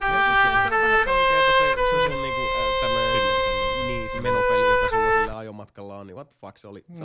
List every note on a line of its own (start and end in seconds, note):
0.00 0.71 G4
0.71 1.06 A4
1.06 1.76 C5
1.76 2.09 B4
2.09 4.21 C5
4.24 4.91 B4
4.91 5.26 A4